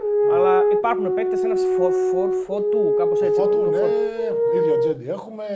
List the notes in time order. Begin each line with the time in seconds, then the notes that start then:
0.00 G#4
0.82 F#4
2.48 G#4
4.15 A#4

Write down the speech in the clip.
Αλλά υπάρχουν παίκτες, ένας φωτού, κάπου έτσι. Φώτου, Ο ναι, Φώτου. ίδιο ατζέντη έχουμε.